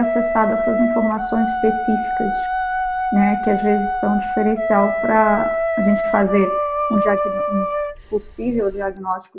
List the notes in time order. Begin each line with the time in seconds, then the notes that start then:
0.00 E5
1.16 F#5
4.55 E5
6.25 D5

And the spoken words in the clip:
acessado essas informações específicas, né, que às vezes são diferencial para a gente fazer um, um possível diagnóstico